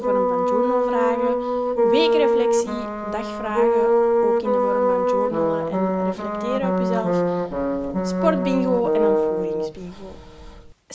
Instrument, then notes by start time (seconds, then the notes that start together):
bassoon
0.00 B3
1.75 A#3
2.66 G#3
3.54 A#3
4.43 B3
5.30 E3
5.71 F#3
6.16 G#3
6.61 F#3
7.03 F3
7.50 C#3
7.93 F#3
8.82 D#3